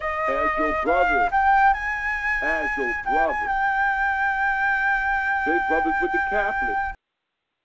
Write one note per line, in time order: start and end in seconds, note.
0.00 0.86 D#5
0.86 1.29 F5
1.31 1.73 G5
1.73 3.04 G#5
3.04 3.26 G5
3.27 3.47 G#5
3.47 6.94 G5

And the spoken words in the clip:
as your brother, as your brother. They brothers with the Catholics.